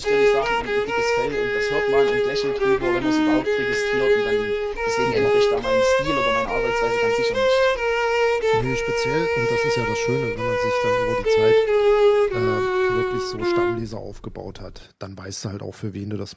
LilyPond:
\new Staff \with { instrumentName = "violin" } { \time 4/4 \tempo 4 = 139 gis'4 ais'8 gis'8 ais'4 gis'4~ | gis'2 g'8 f'8 dis'4 | gis'2. ais'4 | gis'4 c''4 cis''4 ais'4~ |
ais'4 c''4 ais'4. a'8 | ais'1 | b'2 a'4 gis'4~ | gis'8 fis'2~ fis'8 f'4 | }